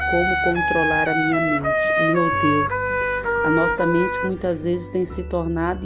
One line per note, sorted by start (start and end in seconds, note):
0.00 0.54 F#5
0.55 1.06 G#5
1.06 1.32 F#5
1.32 1.59 E5
1.63 2.14 D#5
2.14 2.68 C#5
2.70 3.24 B4
3.24 3.78 A#4
3.78 4.32 B4